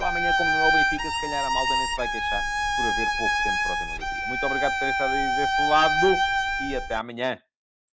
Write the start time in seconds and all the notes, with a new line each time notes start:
0.00 G5
0.98 A#5
1.99 G#5
4.00 G5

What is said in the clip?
Ou amanhã, como não é o Benfica, se calhar a malta nem se vai queixar por haver pouco tempo para o tema do dia. Muito obrigado por terem estado aí desse lado e até amanhã.